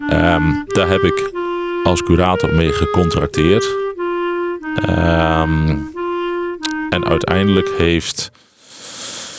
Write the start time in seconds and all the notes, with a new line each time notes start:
0.00 D4
0.66 G4
1.31 F4
2.30 A#4
2.63 G#4
3.31 G4
3.95 F4
4.59 D#4
5.93 F4
6.58 D#4
6.91 F4
7.25 G4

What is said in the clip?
daar heb ik als curator mee gecontracteerd. Um, en uiteindelijk heeft.